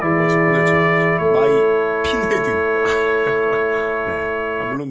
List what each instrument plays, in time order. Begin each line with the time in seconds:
0.00 tuba E3, trombone E4, horn G#4, trumpet D5
1.18 tuba A3, horn A4, trumpet C#5